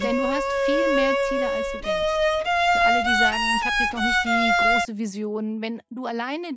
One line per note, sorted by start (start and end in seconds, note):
0.00 1.82 C#5
1.83 2.44 D#5
2.44 3.04 F5
3.04 3.32 F#5
3.32 3.61 A#5
3.61 3.92 G#5
3.96 4.26 F#5
4.26 4.85 F5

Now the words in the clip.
Denn du hast viel mehr Ziele, als du denkst. Für alle, die sagen, ich habe jetzt noch nicht die große Vision, wenn du alleine